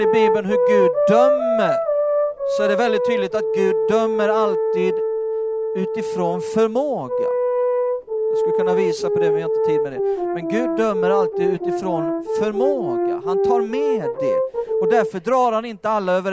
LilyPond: \new Staff \with { instrumentName = "horn" } { \time 4/4 \tempo 4 = 127 a'4 b'4 d''4 e''4 | d''4 cis''4 b'4 a'4~ | a'1~ | a'2. b'4~ |
b'4 a'2 gis'4 | a'4 g'8 f'8 e'4 a'4 | g'8 f'8 e'4 a'8 g'8 f'4 | g'4 a'8. ais'16 c''8. ais'16 a'4 | }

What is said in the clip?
i Bibeln hur Gud dömer så är det väldigt tydligt att Gud dömer alltid utifrån förmåga. Jag skulle kunna visa på det, men jag har inte tid med det. Men Gud dömer alltid utifrån förmåga. Han tar med det. Och därför drar han inte alla över